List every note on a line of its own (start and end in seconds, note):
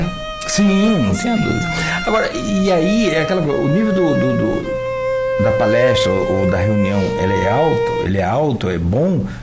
0.02 1.14 D#5
1.14 2.29 F5
2.31 3.46 D#5
3.48 4.63 C#5
4.63 6.93 C5
6.93 8.06 A#4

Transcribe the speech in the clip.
É. Sim, não tenha dúvida. Agora, e aí, é aquela o nível do, do, do da palestra ou, ou, da reunião ele é alto, ele é alto, é bom,